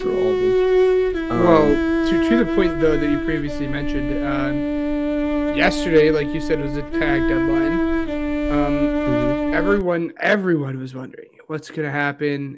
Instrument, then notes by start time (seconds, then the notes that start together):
viola
0.00 F#4
1.14 E4
3.45 D4
6.91 E4
8.07 D4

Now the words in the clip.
through all of them. Um, well, to to the point though that you previously mentioned, um, yesterday, like you said, was a tag deadline. Um, mhm. everyone everyone was wondering what's going to happen.